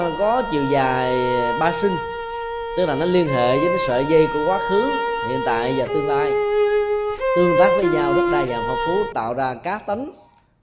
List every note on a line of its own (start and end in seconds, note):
0.00 3.25 A#4
3.25 3.89 C5
3.89 5.85 A#4
5.87 7.17 G#4
7.19 7.82 C5
7.82 8.47 F4
8.47 9.12 A#4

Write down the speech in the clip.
có chiều dài ba sinh, tức là nó liên hệ với cái sợi dây của quá khứ, hiện tại và tương lai tương tác với nhau rất đa dạng phong phú, tạo ra cá tánh,